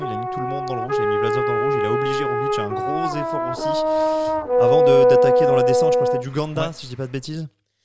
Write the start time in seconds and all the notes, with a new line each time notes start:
0.00 F#4
0.88 G#4
2.69 F#4
3.13 E4
3.58 D#4
4.45 B3